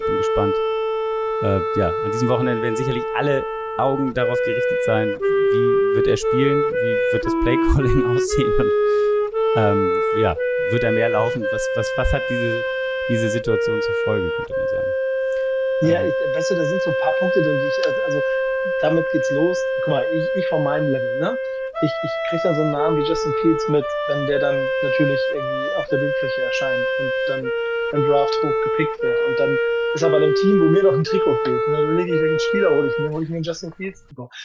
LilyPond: \new Staff \with { instrumentName = "clarinet" } { \time 4/4 \tempo 4 = 58 a'1 | b'4 g'4 a'8 b'8 e'8 fis'8 | gis'4 a'4 b'4 c''4~ | c''4 ais'4 c''2~ |
c''1~ | c''4 e''4 a'4 d''8 c''8~ | c''8 d''8 c''4. ais'8 a'4 | ais'4 g'4 a'4 ais'4 | }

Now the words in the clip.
Bin gespannt. Äh, ja, an diesem Wochenende werden sicherlich alle Augen darauf gerichtet sein, wie wird er spielen, wie wird das Playcalling aussehen und ähm, ja, wird er mehr laufen? Was, was, was hat diese, diese Situation zur Folge, könnte man sagen? Ja, ähm. ich, weißt du, da sind so ein paar Punkte drin, die ich, also damit geht's los. Guck mal, ich, ich von meinem Level, ne? Ich, ich kriege dann so einen Namen wie Justin Fields mit, wenn der dann natürlich irgendwie auf der Bildfläche erscheint und dann im Draft hoch gepickt wird. Und dann ist er bei einem Team, wo mir noch ein Trikot fehlt. Und dann überlege ich, welchen Spieler hole ich mir, hole ich mir einen Justin Fields Trikot.